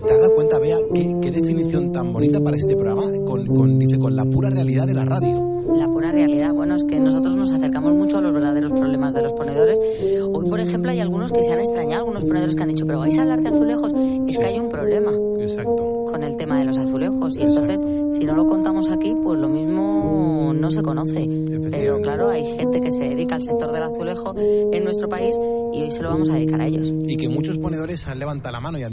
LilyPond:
\new Staff \with { instrumentName = "tuba" } { \time 4/4 \tempo 4 = 69 a4 f8 e8 f8 d8 g4 | c2 f'8 e'8 d'4 | c'4 d'4 c'8 ais8 a8 g8 | f4 ais4 dis4 dis'8 d'8 |
c'8 ais8 gis4 ais4 c'4 | d'4 dis'2 dis4~ | dis4 gis8 ais8 b4 ais4 | gis4 ais4 dis2 | }